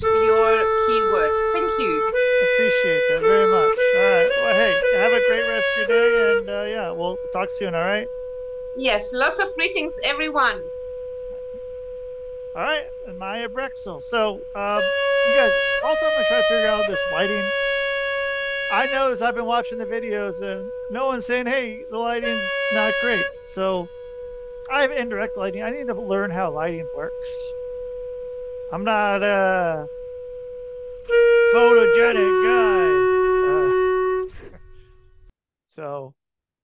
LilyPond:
\new Staff \with { instrumentName = "clarinet" } { \time 4/4 \tempo 4 = 56 a'2 b'4 a'8 b'8 | cis''8 b'8 cis''8 ais'8 b'2~ | b'1~ | b'4.~ b'16 cis''4 dis''4 cis''16~ |
cis''4.~ cis''16 b'2~ b'16~ | b'8. cis''4 b'2~ b'16~ | b'1~ | b'4 ais'4 fis'2 | }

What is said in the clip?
your keywords. Thank you. Appreciate that very much. All right. Well, hey, have a great rest of your day, and uh, yeah, we'll talk soon. All right. Yes, lots of greetings, everyone. All right, and Maja Brexel. So, uh, you guys, also, I'm gonna try to figure out this lighting. I noticed I've been watching the videos, and no one's saying, "Hey, the lighting's not great." So, I have indirect lighting. I need to learn how lighting works. I'm not a photogenic guy, uh, so